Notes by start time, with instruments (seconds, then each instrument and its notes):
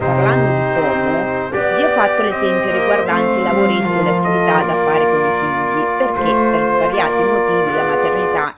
0.00 double bass C3, trombone D#4, horn G4, trumpet C5
0.75 double bass C4
1.52 double bass B3, trombone G4, trumpet D5, horn D5
2.30 double bass C4, horn C5, trumpet D#5
2.69 double bass A#3
3.06 double bass A3, trombone C4, trumpet F5
3.47 double bass G3
3.83 double bass F3, trombone F4, horn A#4
4.23 horn A4, trumpet D#5
4.60 double bass A#3, horn A#4, trumpet D5
6.15 double bass A3, trumpet C5, horn C5
6.92 double bass A#3, horn A#4, trumpet D5
7.70 double bass B3, horn G#4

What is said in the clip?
parlando di FOMO vi ho fatto l'esempio riguardante i lavoretti o le attività da fare con i figli, perché per svariati motivi la maternità